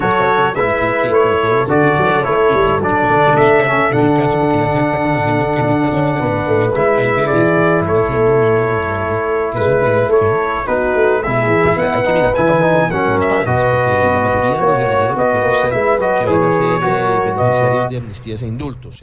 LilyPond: <<
  \new Staff \with { instrumentName = "trumpet" } { \time 4/4 \tempo 4 = 107 cis''4 e''4 cis''4 d''4 | cis''4 d''4 e''4 fis''4~ | fis''1 | e''4 d''4 cis''2~ |
cis''4 b'4 cis''4 b'4 | e''4 fis''4 gis''4 fis''8 e''8 | dis''2 cis''4 dis''4 | e''8 dis''8 cis''2 dis''4 | }
  \new Staff \with { instrumentName = "horn" } { \time 4/4 a'4 b'4. a'4.~ | a'1~ | a'2. b'4~ | b'4 gis'4 a'2~ |
a'4 b'4 a'4 fis'4 | gis'4 b'2 ais'4 | b'2 cis''4 b'4~ | b'2 ais'4 b'4 | }
  \new Staff \with { instrumentName = "trombone" } { \time 4/4 fis'4 e'2 fis'4 | e'4 d'4. cis'8 d'4~ | d'1 | e'1~ |
e'2. dis'4 | e'4. dis'8 e'8 dis'8 cis'4 | fis'1 | e'8 fis'8 gis'4 fis'2 | }
  \new Staff \with { instrumentName = "tuba" } { \time 4/4 fis4 gis4 a4 d8 fis8 | a8 g8 fis8 d8 a4 d4~ | d2 d'8 cis'8 b8 a8 | gis4 e4 a2~ |
a4 gis4 a4 b8 a8 | gis8 e8 b4 e4 fis4 | b,4 b4 ais4 b8 ais8 | gis8 fis8 e4 fis4 b,4 | }
>>